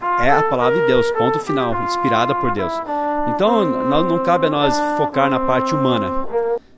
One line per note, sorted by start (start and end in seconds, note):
0.01 0.27 F4
0.27 0.56 A4
0.60 1.14 A#4
1.14 1.43 A4
1.46 1.72 G4
1.72 2.57 F4
2.57 2.85 E4
2.85 3.43 D4
3.44 4.59 C4
4.60 5.12 D4
5.12 6.26 C4
6.30 6.58 A#3